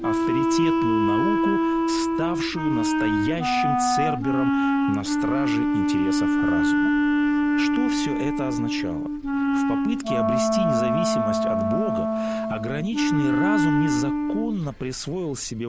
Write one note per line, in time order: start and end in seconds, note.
0.00 2.50 E4
2.52 3.35 D#4
3.36 4.19 B3
4.19 5.02 C#4
5.03 9.20 D4
9.20 10.01 C#4
10.01 12.91 A3
12.91 14.58 D4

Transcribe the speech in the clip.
авторитетную науку, ставшую настоящим цербером на страже интересов разума. Что все это означало– в попытке обрести независимость от Бога, ограниченный разум незаконно присвоил себе